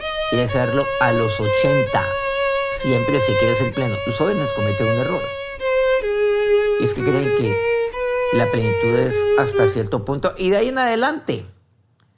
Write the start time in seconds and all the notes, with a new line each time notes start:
0.00 D#5
0.48 C#5
1.41 C5
1.86 C#5
2.78 C5
3.73 C#5
5.59 C5
6.01 G#4
6.99 F#4
7.22 G#4
7.43 A#4
7.92 B4
8.59 A#4
9.08 G#4
9.52 G4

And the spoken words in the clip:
quiere hacerlo a los 80. Siempre se quiere ser pleno. Los jóvenes cometen un error. Y es que creen que la plenitud es hasta cierto punto y de ahí en adelante.